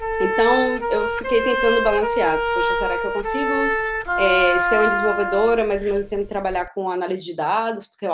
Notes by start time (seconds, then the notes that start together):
0.00 A4
0.80 A#4
1.23 C5
2.01 A#4
3.23 A4
4.05 F4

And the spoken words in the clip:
Então, eu fiquei tentando balancear. Poxa, será que eu consigo é, ser uma desenvolvedora, mas ao mesmo tempo trabalhar com análise de dados, porque eu